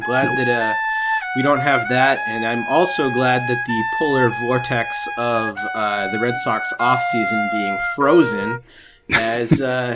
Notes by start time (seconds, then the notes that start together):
0.00 G#5
0.59 A5
1.21 F#5
1.55 F5
1.84 F#5
2.15 G#5
3.67 A5
4.29 G#5
5.54 F#5
6.78 F5
7.99 A#4